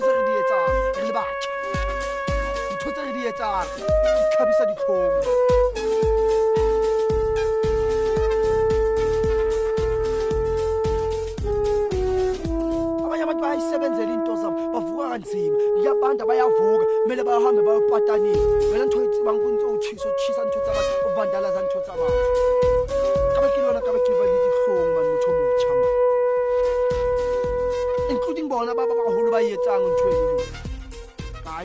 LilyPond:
\new Staff \with { instrumentName = "horn" } { \time 4/4 \tempo 4 = 63 c''4 cis''2. | dis''4 cis''8 b'8 a'2~ | a'1 | gis'8 fis'8 e'2. |
gis'4 a'4 gis'2~ | gis'4 cis''2 b'4 | cis''4 b'2.~ | b'2 ais'4 b'4 | }